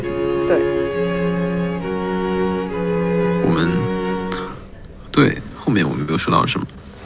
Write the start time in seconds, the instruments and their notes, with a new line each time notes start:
0.00 cello C#3, viola F4, violin G#4 C#5
0.93 cello F3, viola C#4
1.80 cello F#3, violin F#4 A#4
2.68 cello F3, violin G#4 B4
3.59 cello F#3, violin F#4 A#4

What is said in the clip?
对，我们对后面我们没有说到什么。